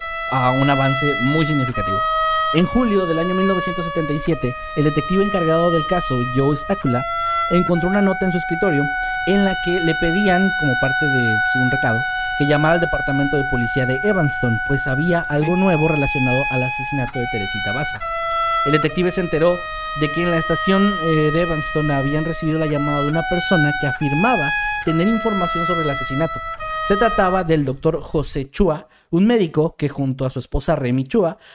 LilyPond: \new Staff \with { instrumentName = "oboe" } { \time 4/4 \tempo 4 = 70 e''2 dis''4 cis''4~ | cis''4 dis''2. | e''4 fis''2.~ | fis''1~ |
fis''2 gis''2 | fis''4 e''4 dis''2~ | dis''2~ dis''8 e''8 fis''4 | gis''4 e''2 dis''4 | }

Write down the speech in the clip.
a un avance muy significativo. En julio del año 1977, el detective encargado del caso, Joe Stácula, encontró una nota en su escritorio en la que le pedían, como parte de pues, un recado, que llamara al departamento de policía de Evanston, pues había algo nuevo relacionado al asesinato de Teresita Baza. El detective se enteró de que en la estación eh, de Evanston habían recibido la llamada de una persona que afirmaba tener información sobre el asesinato. Se trataba del doctor José Chua, un médico que junto a su esposa Remy Chua,